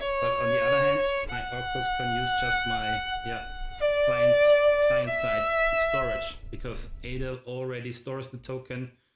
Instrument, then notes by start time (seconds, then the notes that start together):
violin
0.00 C#5
1.28 F#5
3.80 D5
5.06 E5